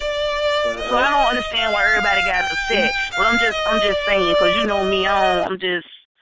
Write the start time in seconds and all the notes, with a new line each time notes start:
0.00 D5
0.77 D#5
1.56 F5
2.33 G5
3.11 F5
3.50 D#5
3.89 D5
4.68 D#5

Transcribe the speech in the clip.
So uh-huh. I don't understand why everybody got upset. But I'm just I'm just saying because you know me, I don't, I'm just